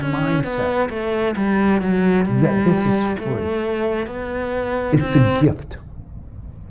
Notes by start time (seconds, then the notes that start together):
0.00 C#4
0.43 B3
0.89 A3
1.36 G3
1.81 F#3
2.25 G3
3.19 A3
4.06 B3
5.00 C4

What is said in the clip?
mindset that this is free, it's a gift,